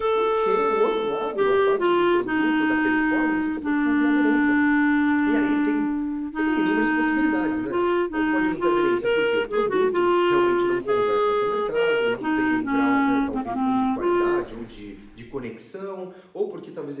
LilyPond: \new Staff \with { instrumentName = "clarinet" } { \time 4/4 \tempo 4 = 133 a'2. g'4 | f'4 dis'2. | d'1~ | d'2 dis'2~ |
dis'4 f'4 dis'4 f'4 | ais'4 gis'8 fis'8 f'2 | gis'2 ais'4 dis'4 | cis'4. c'16 ais16 c'4 f'4 | }